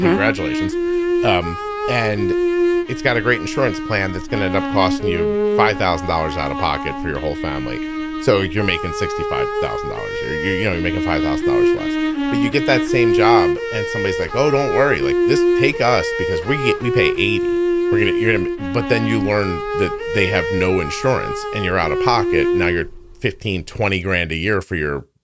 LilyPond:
\new Staff \with { instrumentName = "viola" } { \time 4/4 \tempo 4 = 84 cis'8 dis'8 f'4 gis'4 f'4 | dis'2 cis'4 gis4 | cis'2 dis'2 | gis'2 ais'4 dis'4 |
f'8 dis'8 cis'8 dis'8 f'4 ais'4 | gis'4 f'4 ais'4 gis'8 fis'8 | f'2 cis'4 gis'4 | ais'4 gis'4. fis'8 f'4 | }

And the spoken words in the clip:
congratulations. Um, and it's got a great insurance plan that's going to end up costing you five thousand dollars out of pocket for your whole family. So you're making sixty five thousand dollars. You're you know you're making five thousand dollars less. But you get that same job, and somebody's like, "Oh, don't worry. Like this, take us because we get we pay eighty. We're gonna you're gonna." But then you learn that they have no insurance, and you're out of pocket. Now you're 15, 20 grand a year for your